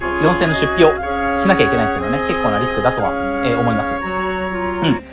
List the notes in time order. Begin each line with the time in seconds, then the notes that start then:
0.00 C#3 F4 G#4 C#5
0.50 F#4 D#5
0.96 G#4 C#5 F5
1.03 C#4
1.51 F#5
1.99 C4 D#5 G#5
2.99 C#4 C#5 F5
4.00 F#3 F#4 A#5
4.50 F4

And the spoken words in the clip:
4000の出費を しなきゃいけないっていうのはね、結構なリスクだとは、えー、思います。うん。